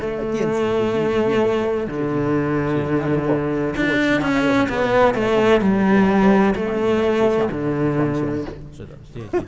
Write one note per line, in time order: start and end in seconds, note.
0.00 1.87 A3
1.87 3.75 D3
3.75 4.21 D4
4.21 4.67 C#4
4.68 5.14 B3
5.14 5.60 A3
5.60 6.54 G3
6.55 7.49 A3
7.51 8.45 D3